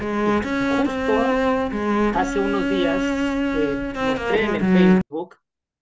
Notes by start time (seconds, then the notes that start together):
0.00 G#3
0.43 C#4
0.85 C4
1.71 G#3
2.14 C#4
3.95 C4
4.16 A#3
4.38 G#3
4.61 F#3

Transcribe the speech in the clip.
y justo hace unos días eh, mostré en el Facebook